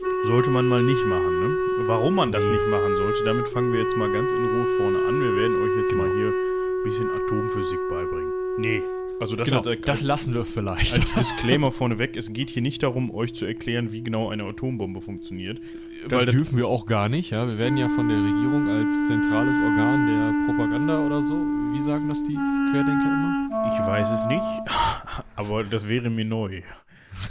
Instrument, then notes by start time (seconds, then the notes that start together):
clarinet
0.00 F#4
2.32 G#4
3.51 F#4
9.39 E4
17.62 D4
22.32 C#4
23.49 A3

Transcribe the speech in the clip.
sollte man mal nicht machen, ne? Warum man das nee. nicht machen sollte, damit fangen wir jetzt mal ganz in Ruhe vorne an. Wir werden euch jetzt genau. mal hier ein bisschen Atomphysik beibringen. Nee. Also das, genau, als, das lassen wir vielleicht. Als Disclaimer vorneweg, es geht hier nicht darum, euch zu erklären, wie genau eine Atombombe funktioniert. Das dürfen wir auch gar nicht, ja. Wir werden ja von der Regierung als zentrales Organ der Propaganda oder so, wie sagen das die Querdenker immer? Ich weiß es nicht, aber das wäre mir neu.